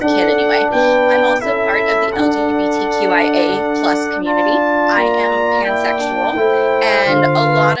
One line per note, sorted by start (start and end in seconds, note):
0.00 0.71 D4
0.00 1.41 D4
0.00 0.70 A4
0.00 0.71 F#5
0.70 1.43 B3
0.70 1.40 B4
0.70 1.41 G5
1.40 2.14 C#4
1.40 2.11 E4
1.40 4.22 A4
1.40 2.11 E5
2.12 4.25 D4
2.12 4.96 D4
2.12 4.24 F#5
4.25 5.66 F4
4.25 6.37 D5
4.25 4.95 A5
4.95 6.35 A#3
4.95 5.64 A#5
5.64 5.99 E4
5.64 7.05 G5
5.99 6.34 D4
6.35 7.06 A3
6.35 7.06 E4
6.35 7.43 C5
7.06 7.76 D3
7.06 7.76 F4
7.06 7.76 F5
7.43 7.76 B4